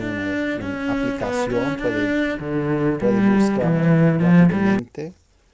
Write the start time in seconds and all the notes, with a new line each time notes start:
0.00 D4
0.61 C#4
1.20 B3
1.51 C#4
1.78 D4
2.39 D3
3.01 G3
3.62 E3
4.19 F3
4.51 G3